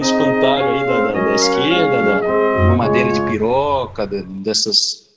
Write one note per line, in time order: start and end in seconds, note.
0.00 0.55 C4
0.00 0.56 D#4
0.00 1.12 G#4
0.00 0.56 D#5
0.55 1.12 C#4
0.55 0.86 C#4
0.55 1.12 F5
0.86 1.12 C4
1.12 1.70 F#3
1.12 2.24 C#4
1.12 1.68 A#4
1.12 1.41 D#5
1.41 1.54 F5
1.54 1.68 F#5
1.68 1.98 G#3
1.68 2.52 G#4
1.68 2.21 F5
1.98 2.26 F#3
2.21 2.80 C4
2.21 2.78 D#5
2.28 2.55 G#3
2.52 2.81 F#2
2.52 2.80 F#4
2.80 3.37 C#3
2.80 3.36 G#3
2.80 3.38 F4
2.80 3.38 C#5